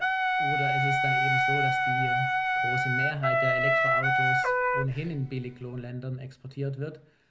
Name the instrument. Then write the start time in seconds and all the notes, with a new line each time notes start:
trumpet
0.00 F#5
3.22 E5
4.03 F#5
4.44 B4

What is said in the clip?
Oder ist es dann eben so, dass die große Mehrheit der Elektroautos ohnehin in Billiglohnländern exportiert wird?